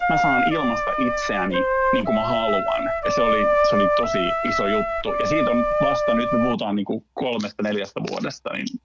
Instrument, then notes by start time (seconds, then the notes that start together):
flute
0.00 F5
0.50 D5
1.52 C5
2.04 E5
3.02 D5
4.02 E5
5.05 D5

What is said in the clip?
että mä saan ilmasta itseäni niin kuin mä haluan. Ja se oli, se oli tosi iso juttu. Ja siitä on vasta, nyt me puhutaan niin kuin kolmesta neljästä vuodesta, niin